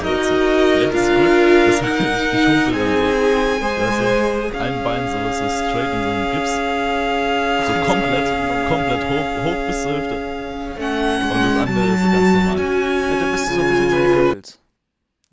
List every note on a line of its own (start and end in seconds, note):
0.00 0.90 D#4
0.00 0.92 F#4
0.00 2.71 A#4
0.00 0.92 D#5
0.92 1.82 D4
0.92 1.79 F4
0.92 1.82 F5
1.79 3.58 D#4
1.79 2.71 D#4
1.79 2.72 F#5
2.71 3.60 C4
2.71 3.61 G#4
2.71 4.51 G#5
3.60 4.50 G#3
3.60 10.77 G#4
3.60 4.50 C5
4.50 10.76 C#4
4.50 13.90 C#5
4.50 10.79 F5
10.76 11.20 A3
10.76 11.68 C#4
10.76 11.65 F#5
11.22 11.66 G#3
11.65 12.57 F#3
11.65 13.47 F#4
11.65 12.55 A5
12.57 13.46 C#4
12.57 14.34 G#5
13.46 14.34 C#3
13.46 14.34 F4
13.90 14.34 B4